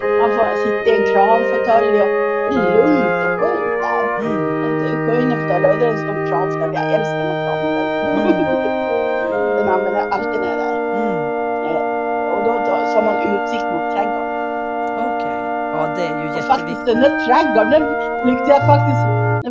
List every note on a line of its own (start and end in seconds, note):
0.00 0.83 G#3
0.00 0.84 G#4
0.00 0.85 C5
0.00 2.53 D#5
0.83 1.67 G3
0.83 1.27 A#4
0.83 1.69 A#4
1.28 1.70 C5
1.68 2.53 G#3
1.68 3.79 G#4
1.68 2.52 C#5
2.52 3.38 F3
2.52 3.37 C5
2.52 3.37 F5
3.37 4.22 A#3
3.37 5.90 A#4
3.37 4.22 D5
3.79 4.21 F4
4.22 7.59 D#3
4.22 6.73 G4
4.22 6.75 D#5
5.92 6.76 G4
6.73 10.11 D#4
6.73 8.44 A#4
6.73 9.28 G5
7.59 8.01 D#4
8.03 8.45 D4
8.44 8.87 C4
8.44 10.13 C5
8.87 9.29 A#3
9.29 10.14 G#3
9.29 16.91 F5
10.13 16.89 A#3
10.13 16.90 D4
10.13 19.00 A#4
16.89 17.73 D#4
16.89 18.18 D#4
16.89 17.76 G5
17.75 18.59 A#3
17.75 19.42 F5
18.19 18.58 C4
18.58 19.42 A#2
18.58 19.42 D4
19.03 19.42 G#4